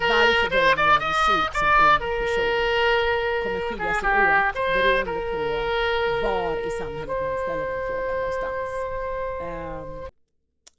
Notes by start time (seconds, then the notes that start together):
0.00 A#4
0.50 C5
0.76 D5
0.99 D#5
1.53 D5
2.00 A#4
3.78 G#4
4.02 G4
4.54 C5
5.06 A#4
7.07 C5